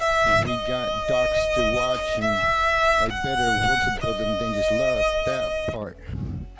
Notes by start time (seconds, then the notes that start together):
0.00 E5
0.46 D#5
2.21 E5
3.10 F#5
4.01 D#5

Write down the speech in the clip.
We got docs to watch and a better world to build them than just love. That part.